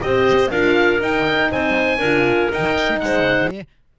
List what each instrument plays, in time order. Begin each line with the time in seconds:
0.00 double bass C4, horn G4, clarinet C5, oboe D#5
0.50 double bass D4, horn F4, clarinet A#4, oboe F5
1.00 horn D#4, double bass D#4, oboe G5
1.51 double bass C4, clarinet C5, oboe G#5
1.98 double bass D4, horn F4, clarinet A#4
2.52 horn D#4, double bass D#4, oboe G5
2.99 double bass G#3, clarinet C5, oboe F#5